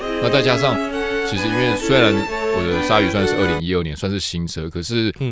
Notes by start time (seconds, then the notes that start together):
0.00 C4 E4 G#4 D#5
0.25 D#4
0.45 C#4 E5
0.90 A4 F#5
1.35 B3 D4 B4 G#5
1.79 C#4 E4 A4 A5
2.26 A3 A4 C#5
2.68 B3 D4 B4 G5
2.92 C#4 E4
3.15 D4 F#4 A4 F#5
3.38 G#4 B4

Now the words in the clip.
那再加上，其实因为虽然我的鲨鱼算是二零一二年算是新车，可是